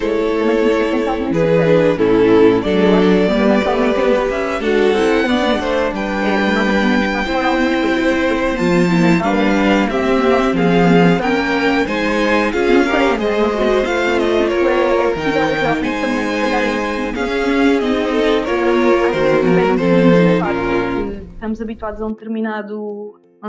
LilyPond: <<
  \new Staff \with { instrumentName = "violin" } { \time 4/4 \tempo 4 = 91 cis''2 b'4 a'4 | d''2~ d''8 e''8 fis''4~ | fis''4 g''2.~ | g''4 a''4 f''4 e''4 |
f''4 g''4 gis''4 f''4 | dis''4 f''8 dis''8 cis''4 g''4 | gis''2 f''4 dis''4 | cis''4 c''8 ais'8 c''4 ais'4 | }
  \new Staff \with { instrumentName = "violin" } { \time 4/4 a'2 gis'4 e'4 | a'4 b'2 a'4 | d''8 c''8 b'2 c''4~ | c''2 b'4 g'4 |
gis'4 ais'4 c''4 gis'8 ais'8 | c''2 ais'2 | c''2 gis'4. a'8 | ais'2 a'4 f'4 | }
  \new Staff \with { instrumentName = "viola" } { \time 4/4 e'2~ e'8 d'8 cis'4 | d'4 g'2 fis'8 e'8 | d'2. e'4~ | e'4 f'8 e'8 d'4 c'4~ |
c'4 cis'4 dis'4 f'8 g'8 | gis'8 fis'8 f'2 dis'4~ | dis'2 cis'4 dis'4 | f'4 fis'4 c'8 dis'8 cis'4 | }
  \new Staff \with { instrumentName = "cello" } { \time 4/4 a2 e4 a,4 | fis4 g8 a8 b8 cis'8 d'8 c'8 | b8 a8 g2 c'4~ | c'4 f4 g4 c'4 |
f4 ais4 gis4 cis'4 | gis4 a4 ais4 dis4 | gis2 cis'4 c'4 | ais4 dis8 f16 fis16 f4 ais,4 | }
>>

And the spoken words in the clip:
e também tem que ser pensado nesse aspecto. E eu acho que fundamentalmente é isso. E como tu dizes, é, nós aprendemos cá fora algumas coisas e depois queremos implementá-las no nosso país quando voltamos não sei, Ana, não sei se isso, se isso é, é possível e realmente também se calhar é isso que nos assusta e que nos um, às vezes impede um bocadinho de voltar, porque estamos habituados a um determinado, a